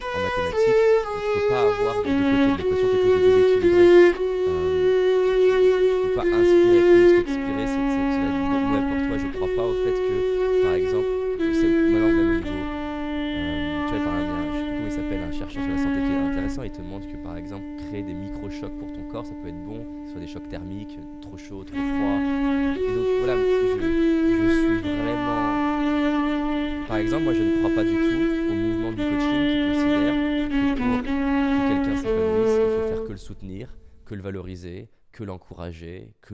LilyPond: \new Staff \with { instrumentName = "viola" } { \time 4/4 \tempo 4 = 58 b'8 a'8 gis'4 cis'8 fis'4 f'8 | fis'2 f'4 cis'4~ | cis'4 fis'2 e'4 | d'2. cis'4 |
d'1~ | d'4 cis'4 fis'4 e'4 | d'2 e'2 | d'4. cis'16 b16 cis'4 a4 | }